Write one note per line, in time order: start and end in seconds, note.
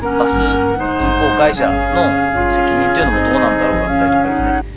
0.00 0.77 A#3
0.00 0.75 C#4
0.00 0.78 A#4
0.00 1.56 F#5
0.75 1.54 G#3
0.75 1.52 D#4
0.75 1.55 C5
1.55 2.31 C#3
1.55 2.32 C#4
1.55 4.62 G#4
1.55 3.10 F5
2.31 3.08 C#4
2.31 3.06 F4
3.06 3.85 C4
3.06 3.83 D#4
3.06 3.87 D#5
3.85 4.62 C#4
3.85 4.24 C#4
3.85 4.22 F5
4.22 4.62 D#4
4.22 4.61 F#5